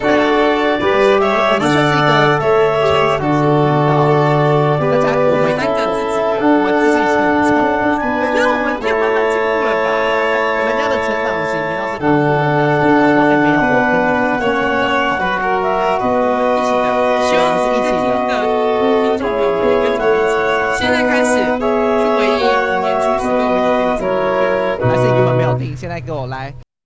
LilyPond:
<<
  \new Staff \with { instrumentName = "clarinet" } { \time 4/4 \tempo 4 = 75 d''4. e''8 fis''4 e''4 | d''2. e''4 | fis''2 gis''4 a''4~ | a''2. fis''4~ |
fis''2.~ fis''8 e''8 | dis''1 | cis''4 fis''2 e''4 | fis''8 e''8 dis''4 cis''4 b'4 | }
  \new Staff \with { instrumentName = "violin" } { \time 4/4 a'4 b'8 cis''8 d''4 cis''4 | a'2 b'4 a'4~ | a'2 b'4 cis''4~ | cis''2. a'4~ |
a'4 b'4 cis''4 b'16 ais'8. | b'2. a'4 | gis'4 cis''4 b'4 cis''4~ | cis''4 b'4 ais'4 fis'4 | }
  \new Staff \with { instrumentName = "trombone" } { \time 4/4 fis'4 g'4 a'4. g'8 | fis'2 g'4 e'4 | d'2. e'4~ | e'2. d'4~ |
d'2 cis'4 fis'4~ | fis'1 | e'2 dis'4 gis'4 | fis'2 e'4 dis'4 | }
  \new Staff \with { instrumentName = "tuba" } { \time 4/4 d'4 g4 d4 a4 | d2 b4 cis'4 | d'4. cis'16 d'16 b4 a4~ | a2. d4 |
d'4 b4 ais4 fis4 | b2.~ b8 c'8 | cis'8 b8 a4 b2 | ais4 b4 fis4 b,4 | }
>>